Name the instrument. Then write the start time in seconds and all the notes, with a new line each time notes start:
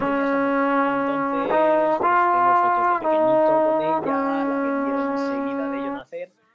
trombone
0.00 C#4
1.50 D#4
2.02 F4
3.02 D#4
4.04 C#4